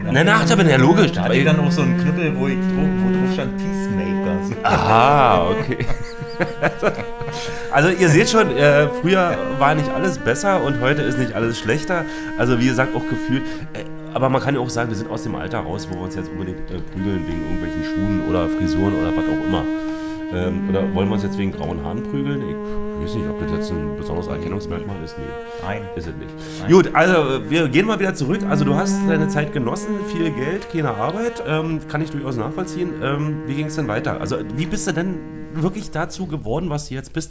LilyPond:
\new Staff \with { instrumentName = "cello" } { \time 4/4 \tempo 4 = 53 e4 f4 fis4 g4 | a4 ais2 b4 | c'4 d'4 dis'2 | dis2. dis'4~ |
dis'2 g4 gis4~ | gis2 ais4 dis4~ | dis4 g4 gis4 ais4 | dis1 | }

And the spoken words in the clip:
Na, nach der Wende, ja, logisch. Da hatte ich dann auch so einen Knüppel, wo, ich, wo drauf stand Peacemaker. So. Ah, okay. also ihr seht schon, äh, früher war nicht alles besser und heute ist nicht alles schlechter. Also wie gesagt, auch gefühlt. Äh, aber man kann ja auch sagen, wir sind aus dem Alter raus, wo wir uns jetzt unbedingt äh, prügeln wegen irgendwelchen Schuhen oder Frisuren oder was auch immer. Ähm, oder wollen wir uns jetzt wegen grauen Haaren prügeln? Ich weiß nicht, ob das jetzt ein besonderes Erkennungsmerkmal ist. Nee. Nein. Ist es nicht. Nein. Gut, also wir gehen mal wieder zurück. Also du hast deine Zeit genossen, viel Geld, keine Arbeit. Ähm, kann ich durchaus nachvollziehen. Ähm, wie ging es denn weiter? Also wie bist du denn wirklich dazu geworden, was du jetzt bist,